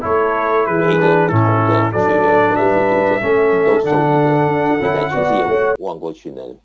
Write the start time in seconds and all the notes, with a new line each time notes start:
0.00 A3 E4 A4 C#5
0.66 E3 G#4 B4
1.00 D4
1.28 A2 C#4 E4 A4
1.91 F#3 D4 A4 D5
2.55 G3 B4 E5
3.20 A3 C#4 A4
3.83 D3 D4 F#5
4.47 D4
4.81 C#4 E4
5.10 B3 F#4 D5
5.47 A3 C#5